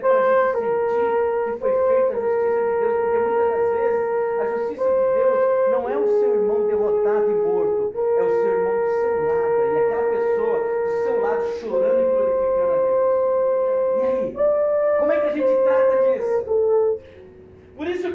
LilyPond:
\new Staff \with { instrumentName = "horn" } { \time 4/4 \tempo 4 = 113 c''4 ais'2 c''4 | ais'1~ | ais'4 c''2 gis'4~ | gis'2. ais'4~ |
ais'1~ | ais'2 c''2~ | c''2. d''4~ | d''4 c''4. ais'8 a'4 | }